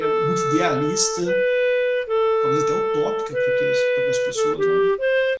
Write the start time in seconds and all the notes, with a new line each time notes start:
0.00 A4
1.25 B4
2.07 A4
3.32 B4
4.35 A4
4.57 G4
4.98 C5